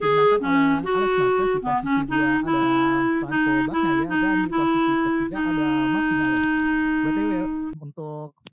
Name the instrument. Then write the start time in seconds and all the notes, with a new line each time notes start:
clarinet
0.01 G#4
0.40 C#4
0.83 F#4
1.62 B3
1.83 C#4
2.08 D#4
2.44 E4
3.28 D#4
3.70 E4
4.06 D#4
4.49 E4
5.31 D#4